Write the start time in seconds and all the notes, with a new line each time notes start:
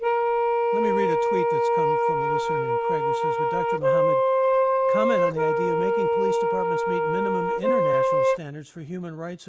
0.00 A#4
3.80 C5
5.35 A#4
7.61 C5